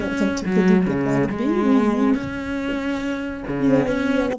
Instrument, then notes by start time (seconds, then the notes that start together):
cello
0.00 C#4
0.45 F#3
0.85 C#3
1.29 G#3
2.14 C#4
3.47 C#3
3.87 C#4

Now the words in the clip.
Ela estava tocando um teclado bem ruinzinho. E aí ela